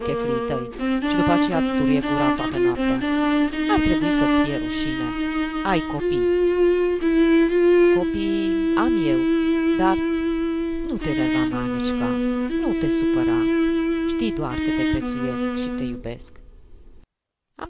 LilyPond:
\new Staff \with { instrumentName = "viola" } { \time 4/4 \tempo 4 = 120 ais4. c'8 d'4 c'4 | d'8. dis'16 f'8 c'8 d'4 dis'4 | d'4 dis'2. | f'2 e'4 f'4 |
e'1~ | e'2 dis'4 b4~ | b4 e'2.~ | e'4 dis'4 b2 | }